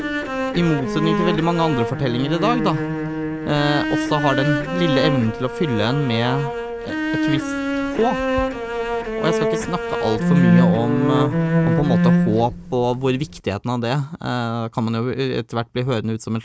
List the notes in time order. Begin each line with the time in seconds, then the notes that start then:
0.00 D4
0.26 C4
0.57 A#3
0.83 G#3
1.39 A#3
1.92 D#3
3.56 D#4
4.09 D4
4.64 C4
5.23 A#3
6.88 D#4
7.39 C#4
8.01 C4
8.51 A#3
9.05 A3
9.64 A#3
10.19 F3
10.76 D3
11.30 E3
11.83 F3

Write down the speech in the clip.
i motsetning til veldig mange andre fortellinger i dag, da, også har den lille evnen til å fylle en med et visst håp. Og jeg skal ikke snakke altfor mye om, eh, om på en måte håp og hvor viktigheten av det eh, kan man jo etter hvert bli hørende ut som en